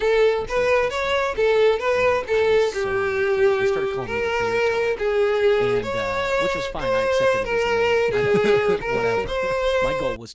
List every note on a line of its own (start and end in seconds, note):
0.00 0.45 A4
0.48 0.90 B4
0.90 1.35 C#5
1.36 1.79 A4
1.79 2.24 B4
2.27 2.72 A4
2.73 4.06 G4
4.06 4.96 A#4
4.98 5.82 G#4
5.82 6.72 C#5
6.80 7.44 C5
7.44 8.11 A#4
8.11 8.78 G#4
8.80 9.25 A#4
9.27 10.16 C5